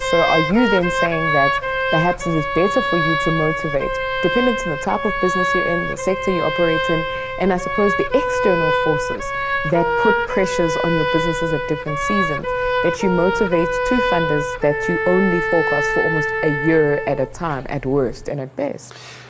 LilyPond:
\new Staff \with { instrumentName = "oboe" } { \time 4/4 \tempo 4 = 111 c''4 ais'8 c''8 cis''4 c''4 | cis''2. c''4~ | c''4 cis''2 c''4~ | c''2 cis''4 b'4~ |
b'4 cis''4 ais'4 b'4~ | b'2 cis''4 b'4 | ais'4 b'2 a'4~ | a'1 | }